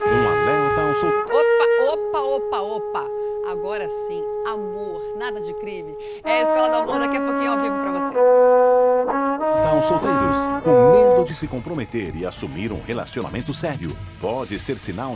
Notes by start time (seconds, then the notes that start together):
0.00 G#4
1.29 A#4
1.88 G#4
6.24 D#4
6.90 C#4
8.12 B3
9.11 C#4
9.39 D#4
10.03 C#4
10.62 B3